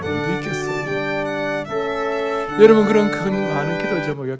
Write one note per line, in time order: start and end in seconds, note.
0.00 0.84 D3
0.00 0.41 A4
0.00 1.69 D5
0.00 0.42 F#5
0.42 0.84 F#4
0.42 0.63 G5
0.66 0.86 A5
0.84 1.66 G3
0.84 1.66 D4
0.84 1.24 G5
1.24 1.64 F#5
1.64 2.48 A3
1.64 2.49 C#4
1.64 3.30 A4
1.64 2.46 E5
2.48 3.30 D3
2.48 4.14 D4
2.48 3.30 F#5
3.30 4.14 G3
3.30 4.12 B4
3.30 4.14 G5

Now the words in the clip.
어디 있겠어요? 여러분 그런 큰 많은 기도 제목에